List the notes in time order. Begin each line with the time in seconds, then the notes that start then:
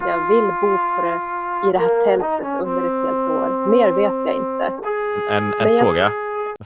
0.00 F4
1.75 A#3
2.20 D#4
2.42 C#4
2.63 C4
4.84 G#4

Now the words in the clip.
jag vill bo på det, i det här tältet under ett helt år. Mer vet jag inte. En, en, en jag- fråga. En